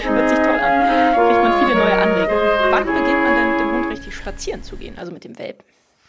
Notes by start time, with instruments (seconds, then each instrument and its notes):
0.00 bassoon C4, clarinet D#4, oboe G#4, flute D#5
0.55 bassoon C#4, clarinet C#4, flute F5
0.85 bassoon C4, clarinet D#4
1.12 bassoon A#3, clarinet F4, oboe C#5
1.44 bassoon G#3
1.72 bassoon F#3, clarinet A#4, flute D#5
2.28 bassoon G#3, clarinet G#4, oboe C5
2.59 clarinet F#4
2.83 bassoon C#3, clarinet E4, oboe G#4, flute C#5